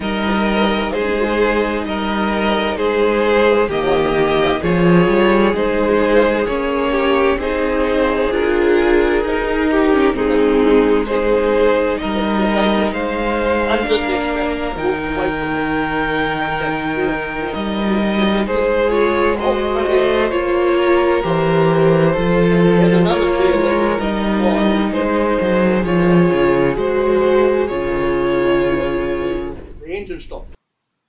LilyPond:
<<
  \new Staff \with { instrumentName = "violin" } { \time 4/4 \tempo 4 = 65 dis''4 c''4 dis''4 c''4 | dis''4 cis''4 c''4 cis''4 | c''4 ais'2 gis'4 | c''4 dis''4 f''2 |
g''2. dis''4 | c''8 cis''8 dis''4 cis''4 c''4~ | c''4 cis''4 dis''4 c''4 | cis''4 c''4 cis''2 | }
  \new Staff \with { instrumentName = "violin" } { \time 4/4 ais'4 gis'4 ais'4 gis'4 | g'4 gis'2~ gis'8 g'8 | gis'2~ gis'8 g'8 dis'4 | gis'4 ais'4 c''4 ais'4~ |
ais'1 | gis'4 c''4. ais'4. | a'4 ais'2 gis'4~ | gis'1 | }
  \new Staff \with { instrumentName = "viola" } { \time 4/4 dis'1 | ais4 f'4 dis'4 cis'4 | dis'4 f'4 dis'8. cis'16 c'4 | dis'2. d'4 |
dis'1~ | dis'8 f'8 fis'4 f'4 g'4 | f'2 dis'2 | f'4 fis'4 f'2 | }
  \new Staff \with { instrumentName = "cello" } { \time 4/4 g4 gis4 g4 gis4 | dis4 f8 g8 gis4 ais4 | c'4 d'4 dis'4 gis4~ | gis4 g4 gis4 ais4 |
dis2. g4 | gis4. a8 ais4 e4 | f4 ais8 gis8 g4 gis8 fis8 | f8 cis8 gis4 cis2 | }
>>